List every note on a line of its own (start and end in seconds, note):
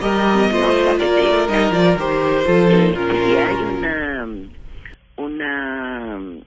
0.00 0.49 G3
0.00 0.49 G4
0.00 0.50 A#4
0.00 0.98 D#5
0.51 1.00 A3
0.51 1.48 F4
0.51 0.99 C5
0.99 1.25 A#3
0.99 2.45 A#4
0.99 1.47 D5
1.27 1.48 A3
1.48 1.71 G3
1.48 1.72 D#4
1.48 1.72 D#5
1.71 1.96 F3
1.71 1.96 F4
1.71 1.97 D5
1.96 2.45 D#3
1.96 2.45 G4
1.96 2.95 C5
2.45 2.92 F3
2.45 2.69 F4
2.45 2.93 A4
2.69 2.93 D#4
2.92 3.90 A#2
2.92 3.94 C#4
2.92 3.90 F4
2.92 3.92 A#4